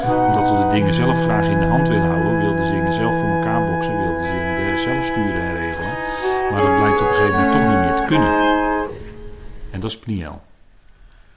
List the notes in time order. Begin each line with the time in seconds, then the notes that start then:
0.00 B2 D#4 B4 F#5
0.76 E3 E4 G#5
4.22 E4
5.80 D#4
6.17 F#4
6.53 C#4 G#4 C#5
6.95 B3
7.30 A3 C#4 F#5
8.09 G#3 D#4 C5 G#5